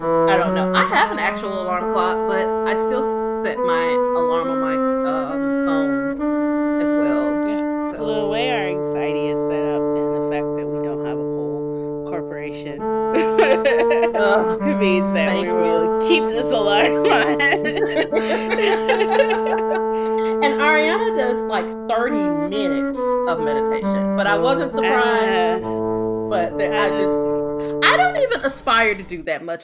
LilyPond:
\new Staff \with { instrumentName = "bassoon" } { \time 4/4 \tempo 4 = 68 e8 fis8 gis4 a2 | b4 c'4 cis'4 d'4~ | d'4 d2.~ | d2~ d8 a4 ais8 |
a8 g4 a4 d4.~ | d8 a2.~ a8~ | a4 d'8 cis'8 b8 a8 g8 e8 | a4 a,4 d2 | }